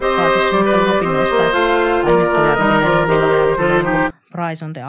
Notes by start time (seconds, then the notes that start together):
0.00 C4 G4 C5 D#5
0.51 G3 D5
0.64 B4
1.01 C4 C5 D#5
1.30 A#3
1.52 A3 F4 F5
2.04 A#3 A#4 D5
2.31 A3
2.54 G3 D#4 D#5
2.80 F3 F4 D5
3.06 D#3 G4 C5
3.57 F3 F4 A4
3.82 D#4 G4